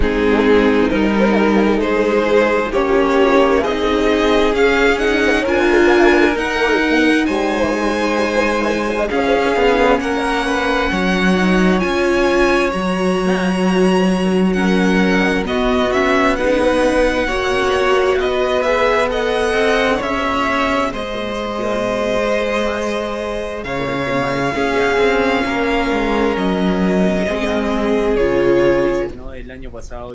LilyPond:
<<
  \new Staff \with { instrumentName = "violin" } { \time 4/4 \tempo 4 = 66 gis'4 ais'4 c''4 cis''4 | dis''4 f''8 fis''8 gis''4 fis''4 | gis''2 f''4 fis''4~ | fis''4 gis''4 ais''2 |
fis''4 dis''8 e''8 fis''2 | dis''8 e''8 fis''4 e''4 dis''4~ | dis''2 f''2~ | f''4 dis''2 cis''4 | }
  \new Staff \with { instrumentName = "violin" } { \time 4/4 dis'2 gis'4 g'4 | gis'2 ais'2 | c''2 gis'4 ais'8 b'8 | cis''1 |
ais'4 fis'4 b'4 cis''4 | b'4 dis''4 cis''4 c''4~ | c''2 cis''4 gis'4 | ais'2 gis'2 | }
  \new Staff \with { instrumentName = "viola" } { \time 4/4 c'4 dis'2 cis'4 | dis'4 cis'8 dis'8 f'4 dis'4~ | dis'2 cis'2~ | cis'8 dis'8 f'4 fis'2 |
cis'4 b8 cis'8 dis'4 fis'4~ | fis'8 gis'8 a'4 gis'2~ | gis'2. cis'4~ | cis'2 c'4 f'4 | }
  \new Staff \with { instrumentName = "cello" } { \time 4/4 gis4 g4 gis4 ais4 | c'4 cis'4 d'4 dis'4 | gis2 cis'8 b8 ais4 | fis4 cis'4 fis2~ |
fis4 b2 ais4 | b4. c'8 cis'4 gis4~ | gis2 cis4 cis'8 c'8 | ais8 gis8 fis4 gis4 cis4 | }
>>